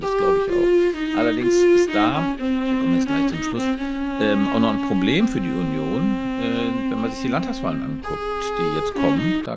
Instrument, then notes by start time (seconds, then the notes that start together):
viola
0.02 G4
0.49 F4
0.93 D#4
1.42 F4
1.88 D#4
2.12 C#4
2.39 C4
3.06 C#4
3.33 D#4
3.55 C4
3.78 C#4
5.17 C4
8.03 G#4
8.96 C#4
9.18 D#4